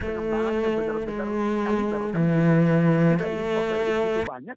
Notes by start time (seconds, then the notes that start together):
0.01 A3
1.07 G#3
2.13 E3
3.19 A3